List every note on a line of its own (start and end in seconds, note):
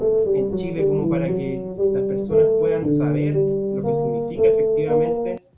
0.00 0.25 A3
0.25 0.51 G3
0.51 0.77 F#3
0.78 1.01 G3
1.01 1.26 E3
1.27 1.77 F#3
1.77 2.28 G3
2.30 2.82 A3
2.82 3.33 D3
3.33 3.83 G3
3.83 4.34 A#3
4.37 4.87 A3
4.87 5.38 A#3